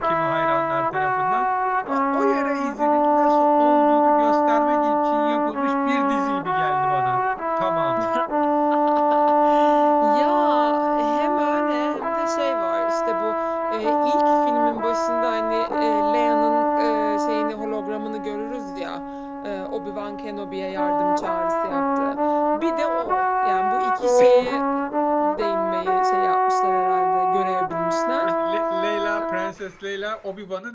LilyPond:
\new Staff \with { instrumentName = "trombone" } { \time 4/4 \tempo 4 = 65 e'4 fis'4 cis'4 d'4~ | d'2 cis'4 fis'4 | e'4 d'2.~ | d'4 e'2 d'4 |
e'4 d'2 cis'4~ | cis'2~ cis'8 d'8 e'8 cis'8 | d'8 e'8 fis'4 b8 cis'8 d'8 e'8 | fis'2 e'2 | }